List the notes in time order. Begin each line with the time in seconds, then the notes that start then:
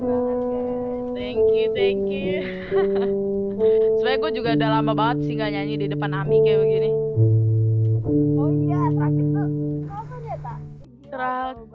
0.00 B3
1.34 A3
1.76 G3
2.23 F#3
2.69 G3
3.57 A3
4.45 D3
6.26 A3
7.15 A2
8.05 D3